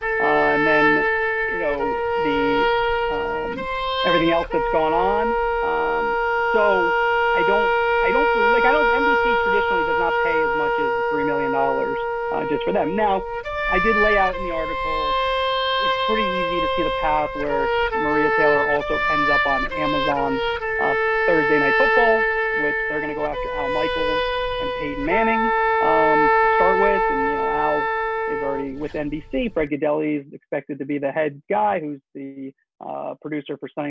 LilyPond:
\new Staff \with { instrumentName = "oboe" } { \time 4/4 \tempo 4 = 67 a'2 ais'2 | c''4 ais'2.~ | ais'1~ | ais'2. d''4 |
c''2.~ c''8 ais'8 | a'4 d''4 c''8 ais'8 a'4~ | a'2 b'2 | a'1 | }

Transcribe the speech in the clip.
Uh, and then, you know, the um, everything else that's gone on. Um, so I don't I don't believe like I don't NBC traditionally does not pay as much as the three million dollars uh, just for them. Now I did lay out in the article. It's pretty easy to see the path where Maria Taylor also ends up on Amazon's uh, Thursday Night Football, which they're going to go after Al Michaels and Peyton Manning um, to start with. And you know Al is already with NBC. Fred Gaudelli is expected to be the head guy, who's the uh, producer for Sunday